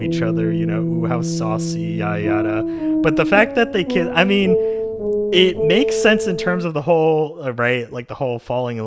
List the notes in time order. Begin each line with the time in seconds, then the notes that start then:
0.00 E3
2.22 E4
2.76 D#4
3.33 C#4
3.86 B3
4.44 A3
4.98 G#3
5.56 A3